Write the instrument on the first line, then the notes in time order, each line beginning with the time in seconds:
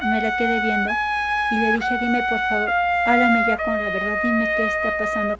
trumpet
0.00 F#5
0.88 G#5
1.80 F#5
2.67 F5
3.57 D#5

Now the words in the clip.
me la quedé viendo y le dije, dime por favor, háblame ya con la verdad, dime qué está pasando